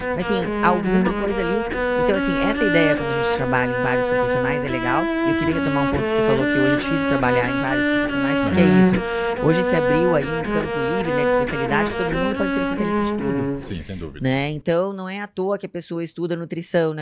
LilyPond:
\new Staff \with { instrumentName = "cello" } { \time 4/4 \tempo 4 = 141 b8 ais8 gis4 fis8 gis8 ais4 | b4 cis'4 d'4 ais4 | b2. e'4~ | e'4 cis'4 a4 d'4 |
cis'4 b8 cis'8 d'4 cis'4 | fis4 ais4 b2 | ais8 gis8 ais4 b4 ais8 gis8 | ais8 c'8 cis'4 gis4 cis4 | }